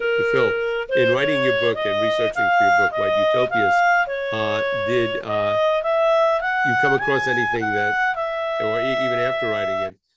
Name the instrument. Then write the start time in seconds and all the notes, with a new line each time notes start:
clarinet
0.00 A#4
0.88 C5
1.16 C#5
1.74 D#5
2.35 F5
2.91 D#5
3.49 F5
4.06 C#5
5.27 D#5
5.82 E5
6.41 F#5
6.98 G#5
7.60 F#5
8.15 E5